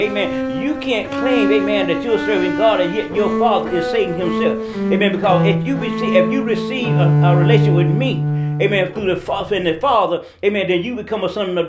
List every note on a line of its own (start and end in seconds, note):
0.00 1.05 C4
1.06 2.06 C#4
2.06 3.11 D4
3.15 3.68 A3
3.68 4.21 B3
4.21 4.72 A3
4.72 5.24 G3
5.27 5.79 E3
5.79 6.85 A3
6.85 8.95 D3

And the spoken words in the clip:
Amen. You can't claim, amen, that you're serving God and yet your Father is Satan himself. Amen. Because if you receive, if you receive a, a relationship with me, amen, through the Father and the Father, amen, then you become a son and a